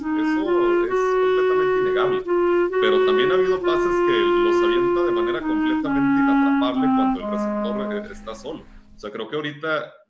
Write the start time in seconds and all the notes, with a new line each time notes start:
0.00 D#4
0.44 F4
0.87 F#4
2.25 F4
2.69 F#4
3.60 F4
5.39 D#4
5.82 C#4
6.71 C4
7.16 G#3